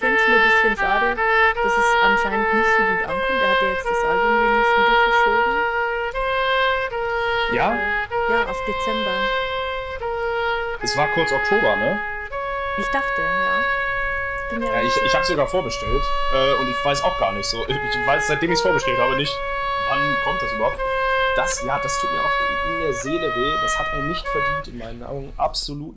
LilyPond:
\new Staff \with { instrumentName = "oboe" } { \time 4/4 \tempo 4 = 78 a'4 g'8 a'8 ais'4 a'4 | c''4 ais'2. | c''4 ais'4 gis'8 ais'8 c''4~ | c''4 ais'4 gis'2 |
cis''2. c''4 | cis''2. gis'4 | ais'8 c''8 cis''2 c''4 | cis''2 dis''4. cis''8 | }